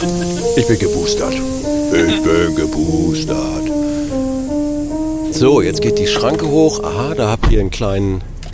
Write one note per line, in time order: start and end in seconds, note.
0.00 0.40 F3
0.40 0.79 A#3
0.79 1.19 G#3
1.22 1.62 C4
1.63 2.01 D4
2.01 2.83 D#4
2.84 3.25 D#3
3.27 3.68 D#4
3.68 4.09 D4
4.09 4.47 C4
4.47 4.88 D4
4.90 5.31 D#4
5.31 5.72 D#3
5.73 7.35 G#3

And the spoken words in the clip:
Ich bin geboostert. Ich bin geboostert. So, jetzt geht die Schranke hoch. Aha, da habt ihr einen kleinen